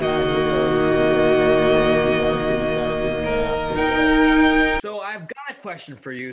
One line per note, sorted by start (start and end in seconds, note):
0.00 3.74 D#3
0.00 3.75 A#3
0.00 3.22 F#4
0.00 3.75 D#5
3.23 4.80 A#4
3.74 4.80 D#4
3.74 4.80 G5